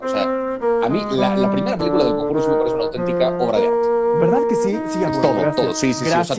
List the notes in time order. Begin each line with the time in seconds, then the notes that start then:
0.01 C4
0.60 A#3
0.88 G#3
1.16 G3
1.77 D3
2.32 D#3
2.96 F3
3.53 A#3
4.71 D#4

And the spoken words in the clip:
O sea, a mí la, primera película del Conjuro sí me parece una auténtica obra de arte. ¿Verdad que sí? Sí, Todo, todo, sí, sí, gracias.